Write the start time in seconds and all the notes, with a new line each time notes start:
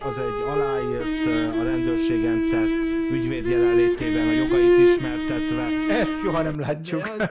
0.01 G#4
1.00 D#4
1.52 E4
3.44 F4
4.00 D#4
4.49 F4
4.98 D#4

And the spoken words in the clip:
Az egy aláírt, a rendőrségen tett ügyvéd jelenlétében a jogait ismertetve. Ezt soha nem látjuk.